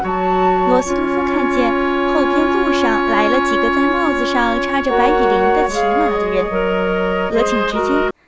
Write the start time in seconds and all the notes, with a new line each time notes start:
0.00 F#3 F#4 C#5
0.06 A5
0.82 C#4 F4 G#5
4.86 A#3 F#4 F#5
5.67 G#3 G#4 F5
6.09 D#5
6.50 F#3 A#4
7.32 G#3 G#4 C5
7.73 F#4 A#4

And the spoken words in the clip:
罗斯托夫看见后边路上来了几个在帽子上插着白羽翎的骑马的人，额顷之间，